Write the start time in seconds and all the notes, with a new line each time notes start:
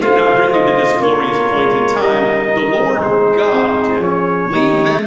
0.00 A3 F4 C5 F5
0.52 D#5
1.00 A#3 A#4 C#5
1.53 G#3
1.99 G3 D#4 D#5
3.02 G#3 G#4 C5
3.51 C4
3.98 F3 C#4 C#5
4.48 D#3 D#4 G4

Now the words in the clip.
did not bring you to this glorious point in time. The Lord God did. Leave them